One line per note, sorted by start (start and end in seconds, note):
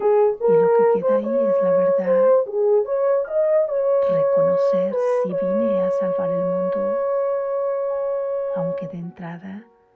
0.00 0.37 G#4
0.40 1.01 A#4
1.01 1.22 C5
1.23 2.04 C#5
2.04 2.45 C5
2.46 2.85 G#4
2.85 3.26 C#5
3.27 3.68 D#5
3.68 4.91 C#5
4.91 5.29 B4
5.29 8.97 C#5